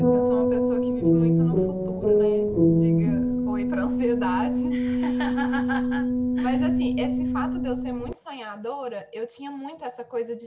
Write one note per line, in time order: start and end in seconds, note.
0.00 1.01 B3
1.01 1.52 E3
1.53 2.02 F#3
2.02 2.53 G#3
2.56 3.04 E3
3.04 8.12 B3